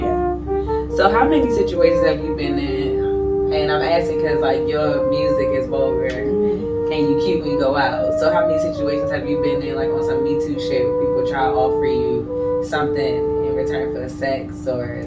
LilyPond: \new Staff \with { instrumentName = "horn" } { \time 4/4 \tempo 4 = 137 f'4 g'8 a'8 ais'2 | c''4 ais'8 f'8 g'2~ | g'4 ais'2 c''4~ | c''4 ais'4 gis'4 ais'4~ |
ais'4 b'8 cis''8 dis''2 | cis''4 b'4 ais'2 | b'2 a'2 | b'4 a'2. | }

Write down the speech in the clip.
Yeah. So how many situations have you been in? And I'm asking because like your music is vulgar mm-hmm. and you cute when you go out. So how many situations have you been in like on some Me Too shit where people try to offer you something in return for sex or